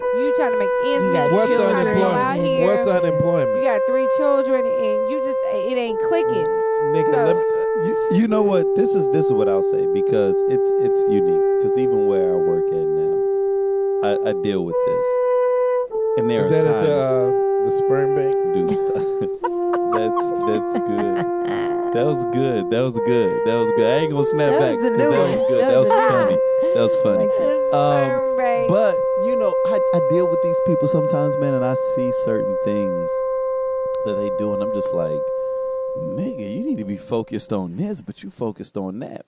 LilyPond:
\new Staff \with { instrumentName = "horn" } { \time 4/4 \tempo 4 = 51 b'2 c''2~ | c''4 a'2 g'4~ | g'1~ | g'8 b'4 a'4 g'4.~ |
g'8 f'2. ais'8~ | ais'8 a'8 ais'8 c''2~ c''8~ | c''1~ | c''1 | }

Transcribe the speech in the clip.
you trying to make ends You meet. got What's you trying to go out unemployment? here. What's unemployment? you got three children and you just it ain't clicking. Nigga, So- let me. uh, You, you know what? This is this is what I'll say because it's it's unique. Because even where I work at now, I, I deal with this, and there is are that times at the uh, the sperm bank? do stuff. that's that's good. That was good. That was good. That was good. I ain't gonna snap That back. was a 'cause new that one. was good. That That was was funny. That was funny. Um. But you know, I I deal with these people sometimes, man, and I see certain things that they do, and I'm just like, nigga, you need to be focused on this, but you focused on that.